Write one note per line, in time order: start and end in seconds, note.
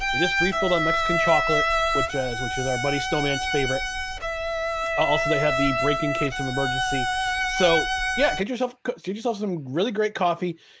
0.00 0.52 G5
0.52 2.09 E5
2.09 4.19 F#5
4.22 6.30 E5
6.30 8.41 F#5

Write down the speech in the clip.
They just refilled on Mexican chocolate, which is which is our buddy Snowman's favorite. Uh, also, they have the break in case of emergency. So yeah, get yourself get yourself some really great coffee.